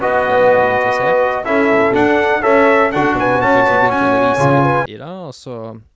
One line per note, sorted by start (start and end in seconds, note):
0.00 1.44 B3
0.00 1.44 F#4
0.00 1.45 B4
0.00 1.44 D#5
1.44 1.93 C#4
1.44 1.93 E4
1.44 2.40 A4
1.44 1.93 E5
1.93 2.41 D4
1.93 2.42 D4
1.93 2.42 F#5
2.40 2.91 C#4
2.40 2.90 A4
2.40 2.89 C#5
2.40 2.91 E5
2.91 3.40 D4
2.91 4.39 F#4
2.91 3.15 A4
2.91 3.16 F#5
3.18 3.41 B4
3.18 3.41 G#5
3.41 3.65 C#4
3.41 4.62 C#5
3.41 3.90 A5
3.66 3.88 B3
3.88 4.36 C#4
3.88 4.86 G#5
4.37 4.86 C#3
4.37 4.86 F4
4.62 4.86 B4